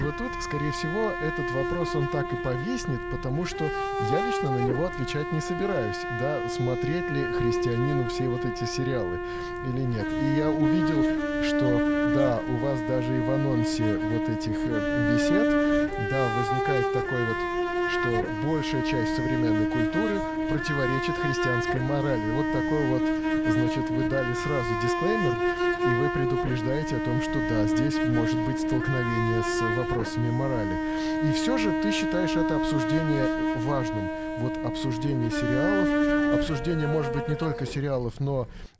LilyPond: \new Staff \with { instrumentName = "cello" } { \time 4/4 \tempo 4 = 51 f'2. g'4 | f'1~ | f'8 dis'4 d'4 dis'4.~ | dis'8 d'4 g'4 f'4 dis'8~ |
dis'4. f'4 dis'4.~ | dis'8 f'2 dis'4.~ | dis'8 f'4 dis'2~ dis'8~ | dis'2 d'4 ais4 | }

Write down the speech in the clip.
вот тут, скорее всего, этот вопрос, он так и повиснет, потому что я лично на него отвечать не собираюсь, да, смотреть ли христианину все вот эти сериалы или нет. И я увидел, что, да, у вас даже и в анонсе вот этих э, бесед, да, возникает такой вот что большая часть современной культуры противоречит христианской морали. Вот такой вот, значит, вы дали сразу дисклеймер, и вы предупреждаете о том, что да, здесь может быть столкновение с вопросами морали. И все же ты считаешь это обсуждение важным. Вот обсуждение сериалов, обсуждение, может быть, не только сериалов, но